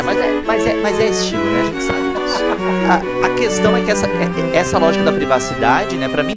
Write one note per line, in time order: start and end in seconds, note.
0.00 0.42 B3
0.00 0.44 D4
0.00 0.19 F#4
0.00 0.43 B4
0.23 0.43 G#4
0.43 0.86 A3
0.43 0.86 E4
0.43 1.29 A4
0.43 0.87 C#5
0.86 1.07 G#3
0.86 1.29 F#4
0.86 1.31 D#5
1.10 1.31 F#3
1.30 1.71 G#3
1.30 1.71 E4
1.30 1.72 B4
1.30 1.72 E5
1.71 2.14 A#3
1.71 2.14 C#4
1.71 2.37 F#4
1.71 2.15 F#5
2.15 2.56 B3
2.15 2.37 D4
2.15 2.57 D5
2.37 2.58 E4
2.37 2.59 G#4
2.56 3.00 F#3
2.56 2.79 F#4
2.56 3.01 A#4
2.56 3.01 C#5
2.79 3.01 E4
3.01 3.48 B2
3.01 4.31 D4
3.01 3.44 F#4
3.01 3.44 B4
3.44 3.87 F#3
3.44 3.88 A4
3.44 3.87 D5
3.87 4.09 G3
3.87 6.33 G4
3.87 4.30 B4
4.12 4.34 F3
4.32 4.51 E3
4.32 4.95 C4
4.32 4.74 C5
4.51 4.72 C3
4.74 5.18 G3
4.74 5.17 D5
4.95 5.17 B3
5.18 6.33 C3
5.18 6.33 C4
5.18 5.95 E5
5.95 6.33 D#5